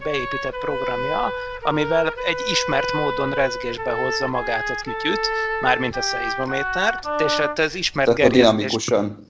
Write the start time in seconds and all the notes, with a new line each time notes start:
0.00 C#5
0.52 B4
1.62 A#4
2.16 B4
3.77 A4
4.33 G#4
4.85 A4
5.92 G4
6.47 F#4
7.03 D4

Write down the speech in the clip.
beépített programja, amivel egy ismert módon rezgésbe hozza magát a kütyüt, mármint a szeizmométert, és hát ez ismert Tehát dinamikusan.